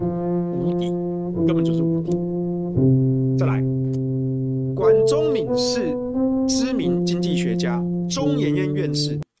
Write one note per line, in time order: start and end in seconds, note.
0.00 1.35 F3
1.35 2.03 E3
2.06 2.75 F3
2.75 4.79 C3
4.79 5.46 A3
5.46 6.14 B3
6.14 6.82 C4
6.82 8.18 F3
8.18 9.20 D3